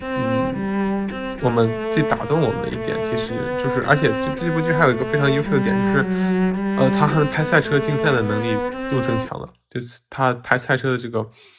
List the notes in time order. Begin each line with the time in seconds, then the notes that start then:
0.00 C4
0.54 G3
1.11 C4
1.39 A#3
1.62 A3
2.17 A#3
2.73 A3
3.28 B3
3.84 C4
4.37 B3
4.89 A3
5.45 G3
6.00 F#3
6.54 G3
7.10 C4
7.35 B3
7.63 A3
8.18 B3
8.72 C4